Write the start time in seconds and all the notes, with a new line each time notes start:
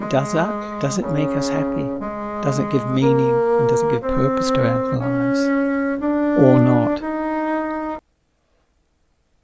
0.00 G#3
1.01 C#3
2.00 G#3
3.00 A#3
4.00 C4
4.99 C#4
6.00 D4
7.00 D#4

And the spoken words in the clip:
does that? Does it make us happy? Does it give meaning and does it give purpose to our lives or not?